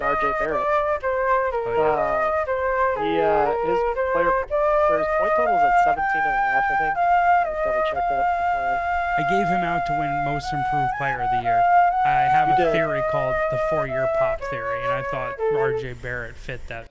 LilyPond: \new Staff \with { instrumentName = "flute" } { \time 4/4 \tempo 4 = 121 dis''4 d''4 c''4 ais'4 | dis''4 c''4 gis'4 ais'4 | c''4 d''4 dis''4 f''4 | g''2 f''4 dis''4 |
f''1~ | f''4 fis''4 gis''8 fis''8 f''4 | fis''4. e''8 dis''2 | e''4 cis''2 a'4 | }